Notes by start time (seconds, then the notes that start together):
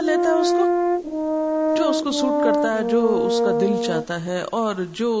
0.00 F4
1.04 D#4
2.06 D4
2.72 A#3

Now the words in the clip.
لیتا ہے اس کو؟ جو اس کو سوٹ کرتا ہے، جو اس کا دل چاہتا ہے، اور جو